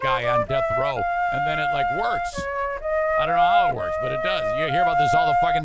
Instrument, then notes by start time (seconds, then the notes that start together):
flute
0.00 C5
0.22 D5
0.48 E5
0.95 F5
2.32 C#5
2.80 D#5
3.26 F5
3.75 D#5
4.67 F5